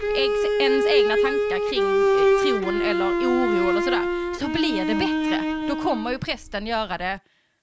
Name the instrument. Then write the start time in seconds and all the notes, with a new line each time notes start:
violin
0.00 G#4
1.74 G4
2.64 F4
4.40 D#4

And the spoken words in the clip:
ens egna tankar kring eh, tron eller oro eller sådär, så blir det bättre. Då kommer ju prästen göra det